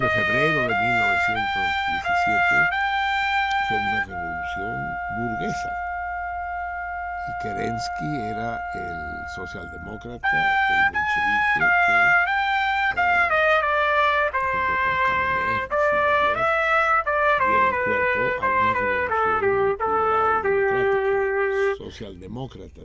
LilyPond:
\new Staff \with { instrumentName = "trumpet" } { \time 4/4 \tempo 4 = 88 dis''4 f''4 g''4 f''4 | g''2 f''2~ | f''1~ | f''2. g''4 |
gis''4 f''4 g''4 f''8 dis''8 | d''4 c''2 d''4 | e''4 d''8 c''8 b'4 c''8 b'8 | a'8 g'8 a'4 g'2 | }